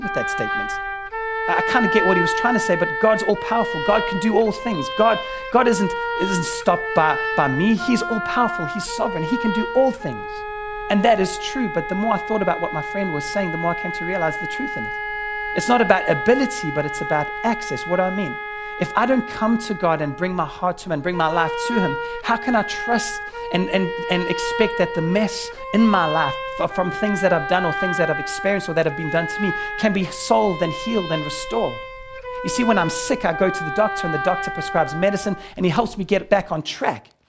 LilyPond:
\new Staff \with { instrumentName = "oboe" } { \time 4/4 \tempo 4 = 54 g'4 a'2 ais'4 | c''4 ais'4 a'4 f'4 | ais'4 gis'2.~ | gis'1~ |
gis'2. ais'4 | gis'4 ais'2 c''4 | g'2 gis'4 c''4~ | c''4 b'4 g'2 | }